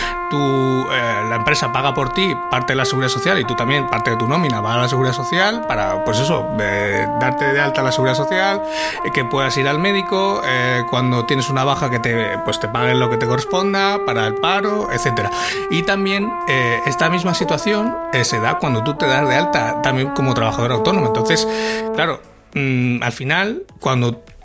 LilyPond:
\new Staff \with { instrumentName = "trombone" } { \time 4/4 \tempo 4 = 87 f'1 | g'4 f'2. | dis'2 d'4 dis'4~ | dis'4 f'2.~ |
f'4. e'4 a'4 g'8~ | g'4. f'4 g'4 f'8~ | f'4 e'16 d'16 e'4 f'8 e'8 d'8~ | d'4 cis'4 a2 | }